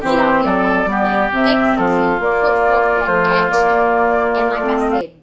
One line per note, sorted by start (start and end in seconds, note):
0.00 0.44 E3
0.00 0.87 C4
0.00 0.43 G4
0.00 0.43 C5
0.43 0.85 F#3
0.43 0.89 A4
0.43 1.30 D5
0.85 1.29 G3
0.85 1.30 B3
0.85 1.77 G4
1.32 1.75 C3
1.32 2.19 C4
1.32 1.76 E5
1.76 2.19 F3
1.76 5.01 F4
1.76 2.20 A4
2.19 3.06 A#3
2.19 3.06 D5
3.06 3.49 F3
3.06 3.49 A3
3.06 3.49 C5
3.49 4.57 A#3
3.49 4.58 A#3
3.49 4.78 D5
4.58 5.01 A3
4.58 5.01 C4
4.78 4.89 D#5
4.90 5.01 F5